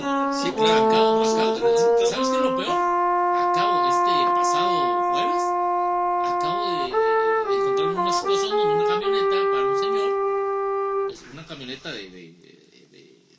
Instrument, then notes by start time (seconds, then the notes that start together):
trombone
0.00 C#4
0.53 A3
1.59 A#3
2.13 C4
2.65 F4
6.92 A4
7.45 G4
7.96 F4
8.24 G4
8.49 G#4
9.02 G4